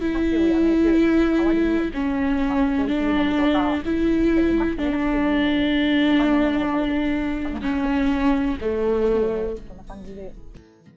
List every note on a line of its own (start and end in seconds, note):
0.00 1.90 E4
1.94 2.87 C#4
2.87 3.83 D4
3.85 4.77 E4
4.77 7.61 D4
7.61 8.57 C#4
8.61 9.56 A3